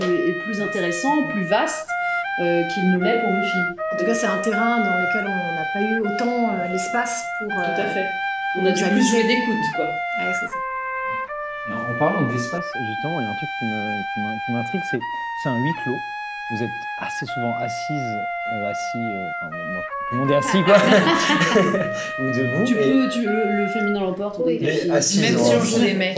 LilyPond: \new Staff \with { instrumentName = "trumpet" } { \time 4/4 \tempo 4 = 80 dis''2~ dis''8 f''8 g''4 | f''4 dis''4 f''4 g''4 | f''2 g''2 | a''4 f''4 c''4 d''4~ |
d''4 g''2. | ais''4 gis''2 f''4~ | f''2 dis''8 cis''8 c''4 | cis''4 dis''2 f''4 | }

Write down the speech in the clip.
est plus intéressant, plus vaste euh, qu'il ne l'est pour une fille. En tout cas, c'est un terrain dans lequel on n'a pas eu autant euh, l'espace pour. euh, Tout à fait. pour On a dû plus jouer d'écoute, quoi. Ouais, c'est ça. Et en, en parlant d'espace, justement, il y a un truc qui qui qui m'intrigue, c'est c'est un huis clos. Vous êtes assez souvent assise, euh, assis, euh, enfin bon, bref, tout le monde est assis quoi, ou debout. Tu et- peux, tu, le, le féminin l'emporte. Oui. des assise, Même si on joue des mecs.